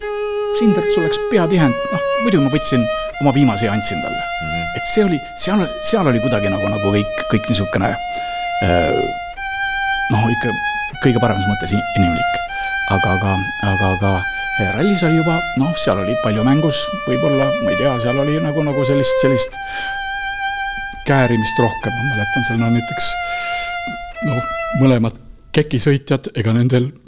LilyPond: \new Staff \with { instrumentName = "violin" } { \time 4/4 \tempo 4 = 77 gis'2 cis''4 dis''4 | f''2. dis''4~ | dis''2 f''2 | g''4 gis''4 fis''4 f''4 |
g''4 gis''4 g''4 f''4 | dis''4 d''2. | c''4 g''2 a''4 | g''4 f''2 e''4 | }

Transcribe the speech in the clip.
Sindert, sul läks pea tihend, noh muidu ma võtsin oma viimase ja andsin talle mm. -hmm. et see oli, seal, seal oli kuidagi nagu, nagu kõik, kõik niisugune äh, noh, ikka kõige paremas mõttes inimlik. aga, aga, aga, aga eh, rallis oli juba, noh, seal oli palju mängus, võib-olla, ma ei tea, seal oli nagu, nagu sellist, sellist käärimist rohkem, ma mäletan seal no näiteks noh, mõlemad kekisõitjad, ega nendel